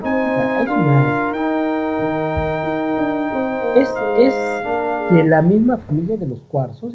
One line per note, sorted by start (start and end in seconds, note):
0.00 0.67 C4
0.00 0.66 D#4
0.00 0.67 C5
0.00 0.66 G#5
0.66 1.31 D4
0.66 1.35 F4
0.66 3.31 A#4
0.66 1.32 F5
1.31 1.97 D#4
1.31 4.62 D#4
1.31 3.95 G5
1.99 2.63 D#3
2.63 2.96 D#4
2.97 3.30 D4
3.33 3.61 C4
3.33 4.65 C5
3.61 3.94 A#3
3.95 4.64 G#3
3.95 5.26 F5
4.62 5.30 A#3
4.62 5.28 D4
4.62 4.96 A#4
4.96 5.29 G#4